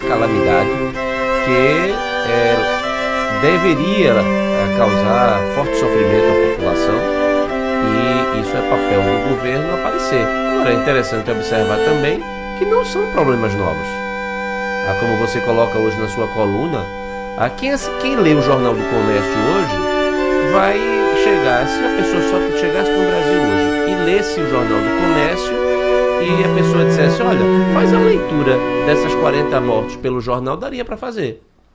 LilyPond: <<
  \new Staff \with { instrumentName = "violin" } { \time 4/4 \tempo 4 = 64 c''4 e''4 g''4 e''4 | d''2 c''4 d''4 | e''4 f''4 e''2 | fis''4 g''2.~ |
g''1 | a''2 g''2 | fis''2 e''4 d''4 | cis''2 b'2 | }
  \new Staff \with { instrumentName = "violin" } { \time 4/4 g'4 c''4 d''4. c''8~ | c''4 b'4 a'4 g'4~ | g'1 | a'4 b'2.~ |
b'2. d''4 | e''4 d''8 c''8 b'4 a'4~ | a'2~ a'8 ais'8 b'4~ | b'4 ais'4 fis'2 | }
  \new Staff \with { instrumentName = "viola" } { \time 4/4 e'4 g'2.~ | g'2 e'8 f'8 e'8 d'8 | c'4 d'4 c'2~ | c'4 d'2.~ |
d'2. g'4~ | g'4 fis'4 g'4 e'4 | d'2 e'4 fis'4 | g'4 fis'8 e'8 d'2 | }
  \new Staff \with { instrumentName = "cello" } { \time 4/4 c4 c'4 b4 c'4 | g2 a4 b4 | c'4 b4 c'2 | a4 g2.~ |
g2. b4 | cis'4 d'4 e'4 cis'4 | d'2 cis'4 b4 | e4 fis4 b,2 | }
>>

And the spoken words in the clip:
calamidade que é, deveria é, causar forte sofrimento à população e isso é papel do governo aparecer. Agora, é interessante observar também que não são problemas novos. Ah, como você coloca hoje na sua coluna, ah, quem, quem lê o Jornal do Comércio hoje vai chegar, se a pessoa só chegasse no Brasil hoje e lesse o Jornal do Comércio e a pessoa dissesse: Olha, faz a leitura dessas 40 mortes pelo jornal, daria para fazer.